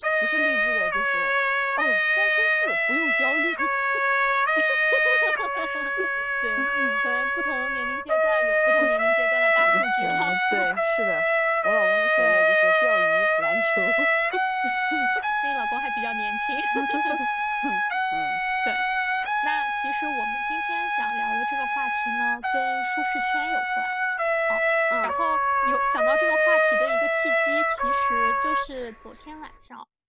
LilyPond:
\new Staff \with { instrumentName = "trumpet" } { \time 4/4 \tempo 4 = 67 dis''4 cis''4 dis''4 e''4 | cis''4 dis''4 cis''2~ | cis''4 dis''4 e''4 fis''4 | e''4 dis''2 e''4 |
fis''4 gis''2. | fis''4. gis''2~ gis''8~ | gis''4 fis''2 e''4 | cis''4 dis''4 e''4 cis''4 | }